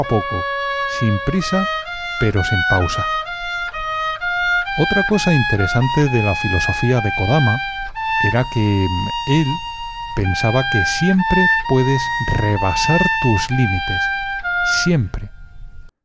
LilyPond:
\new Staff \with { instrumentName = "oboe" } { \time 4/4 \tempo 4 = 129 cis''2. dis''4 | f''4 fis''4 dis''4 f''4 | dis''4 f''4 g''4 gis''4 | f''8 ais''8 gis''2 g''4~ |
g''4 a''4 ais''2~ | ais''2 g''2 | a''4 ais''2 a''4~ | a''4 g''2 f''4 | }